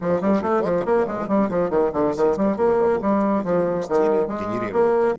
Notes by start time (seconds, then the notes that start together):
0.01 F3
0.21 G3
0.41 A3
0.64 F3
0.85 A#3
1.07 G#3
1.28 G3
1.50 F3
1.69 D#3
1.92 D3
2.16 D#3
2.36 G3
2.56 A#3
3.01 G3
3.44 F3
3.88 D#3
4.27 G#3
4.72 A#3